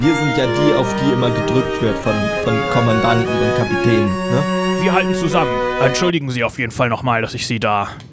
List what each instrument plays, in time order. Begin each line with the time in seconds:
0.00 cello A#3, viola D4, violin A#4 F5
0.21 viola D#4
0.41 cello G#3, viola F4, violin D5
0.78 cello G3, viola G4, violin D#5
1.22 cello D#3
1.63 cello D#4
1.82 cello C#4
2.02 cello C4, viola G#4, violin D#5 G#5
2.23 cello G#3
2.35 cello C4
2.43 cello C#4, violin C#5 F5
2.66 cello B3
2.85 cello A#3, viola F#4, violin F#5
3.25 cello B3, violin D#5 G#5
3.67 cello C#4, viola F4, violin C#5
4.06 cello F#3, viola F#4, violin A#5
5.29 cello B3, violin B4 D#5